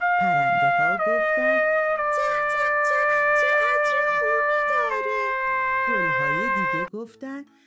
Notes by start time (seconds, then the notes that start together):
0.00 F5
0.98 D#5
1.97 D5
4.90 C5